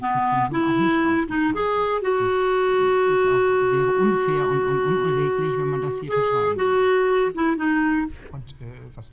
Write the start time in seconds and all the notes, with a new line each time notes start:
0.00 B3
0.51 E4
1.28 D#4
1.54 G#4
2.01 F#4
6.07 G#4
6.55 F#4
7.34 E4
7.56 D#4